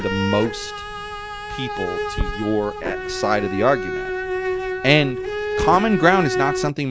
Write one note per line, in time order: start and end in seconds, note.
0.00 0.45 A#4
0.45 2.85 G#4
2.88 5.25 F#4
5.25 5.73 G#4
5.76 6.69 F#4